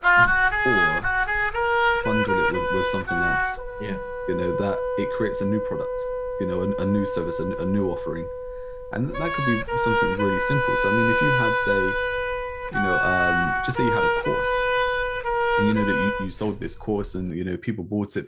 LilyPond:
\new Staff \with { instrumentName = "oboe" } { \time 4/4 \tempo 4 = 118 f'8 fis'8 gis'4 fis'8 gis'8 ais'4 | b'8 ais'8 b'4 fis'4 b'4~ | b'1~ | b'1~ |
b'2 cis''4 ais'4 | b'1~ | b'4 fis'2 ais'4 | b'2 ais'4 b'4 | }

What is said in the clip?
Mm. or bundle it with with something else. yeah, You know that it creates a new product, you know, a, a new service, a, a new offering, and that could be something really simple. So I mean, if you had say, you know, um, just say you had a course, and you know that you, you sold this course, and you know people bought it,